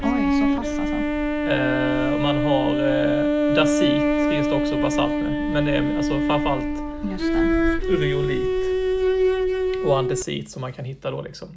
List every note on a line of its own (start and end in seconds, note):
0.00 0.60 C#4
0.61 7.19 D4
7.19 7.79 E4
7.81 10.21 F#4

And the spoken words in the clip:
Oj, så pass alltså. Eh, man har dacit, finns det också basalt med. Men det är alltså framförallt Just det. reolit och andesit som man kan hitta då liksom.